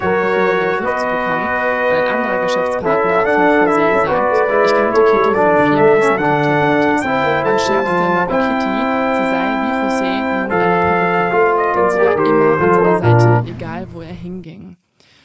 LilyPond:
<<
  \new Staff \with { instrumentName = "trumpet" } { \time 4/4 \tempo 4 = 143 cis''2 dis''2~ | dis''2~ dis''8. e''4 fis''16~ | fis''8. e''4 d''2 cis''16~ | cis''8. d''4 e''4 fis''4~ fis''16~ |
fis''8. g''4 a''2 g''16~ | g''1~ | g''4 f''2~ f''8 dis''8 | d''4 c''2 ais'4 | }
  \new Staff \with { instrumentName = "horn" } { \time 4/4 ais'2 b'2~ | b'2~ b'8. a'4~ a'16~ | a'4.~ a'16 b'2 a'16~ | a'1~ |
a'8. c''2.~ c''16~ | c''1~ | c''1~ | c''8 ais'4. a'4 f'4 | }
  \new Staff \with { instrumentName = "trombone" } { \time 4/4 fis'1~ | fis'2~ fis'8. e'4 d'16~ | d'8. e'4 fis'4 e'4~ e'16~ | e'8. d'4. cis'8 d'4~ d'16~ |
d'8. e'2 f'4 e'16~ | e'1~ | e'4 a'2 f'4~ | f'8 g'16 gis'16 g'4 f'8 dis'8 d'4 | }
  \new Staff \with { instrumentName = "tuba" } { \time 4/4 fis2 b2~ | b2~ b8. cis'4 d'16~ | d'4~ d'16 cis'8 b8 a8 gis4 a16~ | a16 g8 fis8 d8 a4 d4 d'16~ |
d'8. c'8 ais8 a8 g8 f4 c'16~ | c'1~ | c'4 f2 a4 | ais4 dis4 f4 ais,4 | }
>>